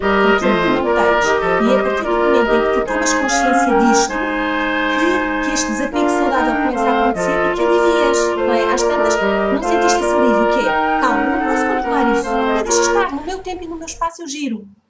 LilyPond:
<<
  \new Staff \with { instrumentName = "flute" } { \time 4/4 \tempo 4 = 147 dis''2 d''4 dis''4~ | dis''4 d''4 dis''4 c''4 | f''4 g''4 gis''2~ | gis''2~ gis''8 f''4 g''8~ |
g''8 f''4 dis''4 d''4.~ | d''8 c''4 d''4 dis''4 f''8~ | f''8 d''4. g''4 fis''4~ | fis''2 f''8 dis''8 cis''4 | }
  \new Staff \with { instrumentName = "oboe" } { \time 4/4 ais'4 c''4 ais'4. a'8 | ais'8 c''8 ais'2 gis'4~ | gis'4 ais'4 c''2~ | c''2~ c''8 ais'4.~ |
ais'8 c''4 a'4 ais'4.~ | ais'8 c''4 ais'2 c''8~ | c''8 ais'2.~ ais'8 | a'4 ais'4 c''4 ais'4 | }
  \new Staff \with { instrumentName = "clarinet" } { \time 4/4 g'4 f'2 g'4~ | g'4 f'4 g'4 dis'4 | cis'2 dis'2~ | dis'2~ dis'8 f'4 dis'8 |
d'8 c'4 f'2~ f'8~ | f'2~ f'8 g'4 f'8~ | f'2 dis'2~ | dis'4 cis'4 c'4 f'4 | }
  \new Staff \with { instrumentName = "bassoon" } { \time 4/4 g4 a4 ais4 dis8 f8 | g8 gis8 ais4 dis4 gis4 | cis'8 c'8 ais4 gis2~ | gis2~ gis8 d'4 dis'8~ |
dis'8 a4 f4 ais4.~ | ais8 a4 ais8 a8 g4 a8~ | a8 ais4. dis'4 cis'4 | c'4 ais4 a4 ais4 | }
>>